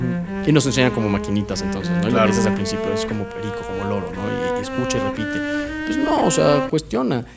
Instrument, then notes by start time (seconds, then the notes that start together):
cello
0.00 F3
0.26 G3
0.49 G#3
1.55 G3
1.82 F3
2.07 G3
2.58 A3
3.11 A#3
4.15 B3
4.63 C4
5.16 D4
5.67 D#4
6.21 C4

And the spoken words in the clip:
Y nos enseñan como maquinitas entonces, ¿no? Y lo Claro. que dices al principio es como perico, como loro, ¿no? Y, y escucha y repite. Pues no, o sea, cuestiona.